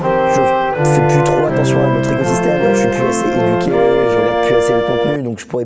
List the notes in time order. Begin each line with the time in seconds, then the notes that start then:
0.00 D#3 C4 G4 C5
0.71 D3 D4 B4
0.78 F4
1.46 C3 G3 E4 C5
2.21 F3 A3 F4
2.56 G3 A#3
2.96 A3 C4
3.33 F3 A3
3.69 A#3 D5